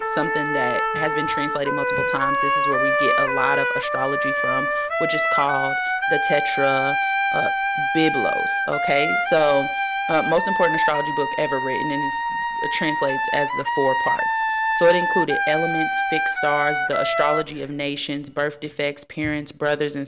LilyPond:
\new Staff \with { instrumentName = "trumpet" } { \time 4/4 \tempo 4 = 110 a'2. b'4 | cis''4 d''4 b'4 d''4~ | d''4 e''4 fis''4 g''4~ | g''1 |
f''4 g''2 a''4 | ais''1 | a''8. b''16 ais''4 a''2 | g''2 fis''4 e''4 | }